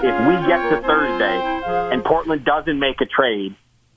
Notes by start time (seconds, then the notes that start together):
0.00 C#4 F4 G#4 F5
0.40 C4 C#5 G5
0.62 A#3
0.81 C4 E4 C5 G#5
1.02 F4
1.24 G5
1.41 E4
1.61 F3 G#4 F5